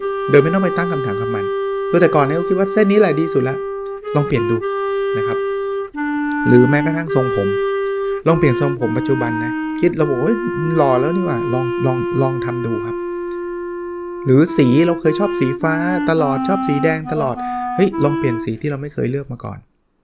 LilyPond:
\new Staff \with { instrumentName = "clarinet" } { \time 4/4 \tempo 4 = 104 g'1~ | g'2. gis'8 f'8 | g'2~ g'16 d'4.~ d'16~ | d'16 g'2 f'4 dis'8.~ |
dis'4~ dis'16 f'2~ f'8.~ | f'1~ | f'4 e'4 f'4 d'4 | c'4. b16 a16 b4 e'4 | }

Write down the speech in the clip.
โดยไม่ต้องไปตั้งคำถามกับมันก็แต่ก่อนเนี่ยเราคิดว่าเส้นนี้แหละดีสุดละลองเปลี่ยนดูนะครับหรือแม้กระทั่งทรงผมลองเปลี่ยนทรงผมปัจจุบันนะ คิดเราบอกว่าหล่อแล้วนี่ว่า ลองลองลองทำดูครับหรือสีเราเคยชอบสีฟ้าตลอดชอบสีแดงตลอดเฮ้ยลองเปลี่ยนสีที่เราไม่เคยเลือกมาก่อน